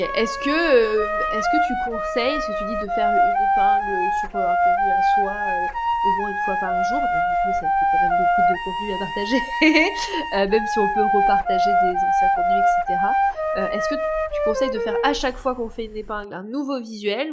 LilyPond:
\new Staff \with { instrumentName = "flute" } { \time 4/4 \tempo 4 = 126 cis''2 dis''4 f''8 fis''8 | dis''2 f''4 g''4 | gis''4 f''4 g''4 gis''4 | ais''4 gis''4 f''2 |
g''4 f''4 ais''2~ | ais''2 gis''4 g''4 | f''4 g''4 f''4 g''4 | dis''2 d''8 c''8 ais'4 | }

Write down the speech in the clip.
Est-ce que, euh, est-ce que tu conseilles, ce que tu dis de faire une épingle sur euh, un contenu à soi euh, au moins une fois par jour? Du coup, ça faut quand même beaucoup de contenu à partager, même si on peut repartager des anciens contenus, etc. est-ce que tu conseilles de faire à chaque fois qu'on fait une épingle un nouveau visuel?